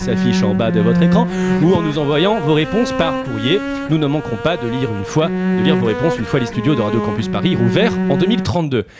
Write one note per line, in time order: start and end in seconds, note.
0.00 0.65 F#3
0.65 1.29 F3
1.29 1.62 F#3
1.63 1.94 G#3
1.94 2.60 A#3
2.61 3.25 C4
3.25 3.90 C#4
3.90 5.20 A#3
5.22 5.85 F#3
5.85 6.18 B3
6.19 6.52 A#3
6.53 7.18 G#3
7.20 8.46 F#3